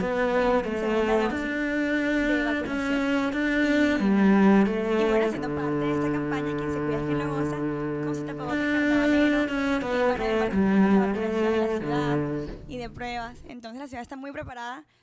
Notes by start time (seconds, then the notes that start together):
0.00 B3
0.64 A3
1.30 D4
2.66 C#4
3.32 D4
3.99 G3
4.66 A3
5.35 D3
8.48 D4
9.48 C#4
9.81 B3
10.17 A3
10.51 G3
11.14 A3
11.80 D3